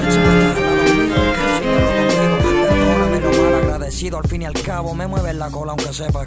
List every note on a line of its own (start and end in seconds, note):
0.00 0.53 F3
0.00 0.54 D4
0.00 0.54 G#4
0.00 0.55 F5
0.54 1.08 D#3
0.54 1.36 D#4
0.54 1.07 G4
0.54 1.08 G5
1.08 1.35 G#3
1.08 1.35 C5
1.08 1.62 F5
1.35 1.60 A#3
1.35 1.61 D4
1.35 1.61 B4
1.60 1.87 G#3
1.60 1.87 C4
1.60 2.40 C5
1.60 2.14 D#5
1.87 2.11 G3
1.87 2.14 D#4
2.11 2.37 F3
2.11 2.42 G#4
2.11 3.20 D5
2.42 2.65 D3
2.42 2.68 F4
2.42 2.52 B4
2.52 2.65 A4
2.65 3.19 G3
2.65 2.94 D4
2.65 3.20 B4
2.94 3.08 G4
3.08 3.22 F4
3.20 3.73 C3
3.20 3.76 E4
3.20 3.76 G4
3.20 3.73 C5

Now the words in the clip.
Siempre estás al lado mío y casi ni hablo contigo. Perdóname lo mal agradecido, al fin y al cabo me mueves la cola aunque sepas